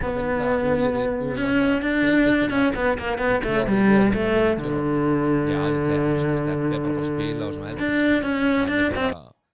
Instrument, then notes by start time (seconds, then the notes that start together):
cello
0.02 B3
1.36 C#4
1.82 D4
2.50 C#4
2.75 B3
2.98 A#3
3.17 B3
3.43 A3
3.66 G3
4.13 A3
4.57 D3
7.78 D4
8.22 C#4
8.68 D4
8.95 C4